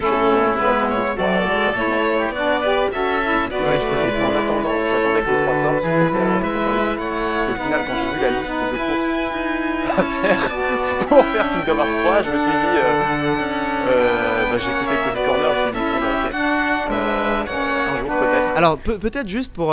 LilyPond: <<
  \new Staff \with { instrumentName = "violin" } { \time 4/4 \tempo 4 = 103 a'4 b'8 cis''8 d''4 cis''4 | d''4 e''4 d''2 | cis''4 b'2 e''4 | fis''2. gis''4~ |
gis''4 a''2 g''4~ | g''4 fis''2. | g''4 fis''8 e''8 d''4 e''4 | fis''4 e''4 fis''4 b'4 | }
  \new Staff \with { instrumentName = "oboe" } { \time 4/4 e'2 a'4.~ a'16 g'16 | fis'8 b'8 a'4 b'2 | a'2 gis'8 a'8 b'4 | cis''4 b'2.~ |
b'4 cis''4 d''4 e''4 | cis''4 a'2. | b'4 cis''4 b'4 a'8 g'8 | fis'4 b'4 cis''4 fis'4 | }
  \new Staff \with { instrumentName = "saxophone" } { \time 4/4 cis'4 b4 fis'4 e'4 | d'8 g'8 fis'8 e'8 fis'4 e'4~ | e'4 fis'4 e'2~ | e'4 dis'8 e'8 fis'8 dis'8 e'4~ |
e'2 fis'4 e'8 d'8 | e'4 d'2.~ | d'4 cis'4 fis'4 e'4 | d'2 cis'4 d'4 | }
  \new Staff \with { instrumentName = "cello" } { \time 4/4 a4 gis4 fis8 gis8 a4 | b4 cis'4 b8 a8 gis4 | a4 d4 e8 fis8 gis4 | a4 b8 cis'8 dis'8 b8 e'4 |
dis'4 cis'4 b4 cis'4 | a4 d'4 d4 cis'4 | b4 ais4 b4 cis'4 | d'4 gis4 ais4 b4 | }
>>